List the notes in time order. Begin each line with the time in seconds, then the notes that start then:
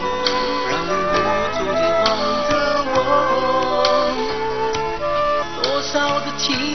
0.00 B4
0.86 D5
1.52 E5
1.65 D5
1.72 E5
2.17 D5
2.84 C5
3.69 D5
4.14 A4
4.99 D5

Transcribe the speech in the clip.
让你无助地望着我？多少的情